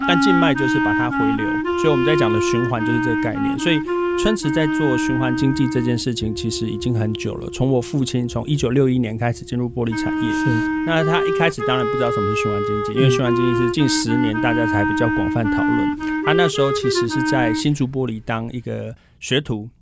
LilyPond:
\new Staff \with { instrumentName = "clarinet" } { \time 4/4 \tempo 4 = 109 cis'4 dis'4 cis'8 dis'8 f'4~ | f'4 dis'4 cis'8 dis'8 f'4 | dis'2. f'4~ | f'1~ |
f'2 dis'2 | g'4 gis'2~ gis'8 g'8 | f'4 dis'8 d'8 dis'2 | d'4 dis'8 g'8 gis'8 g'16 f'16 dis'4 | }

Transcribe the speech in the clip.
但静脉就是把它回流，所以我们在讲的循环就是这个概念。所以春池在做循环经济这件事情，其实已经很久了。从我父亲从一九六一年开始进入玻璃产业，是那他一开始当然不知道什么是循环经济，因为循环经济是近十年大家才比较广泛讨论。他那时候其实是在新竹玻璃当一个学徒。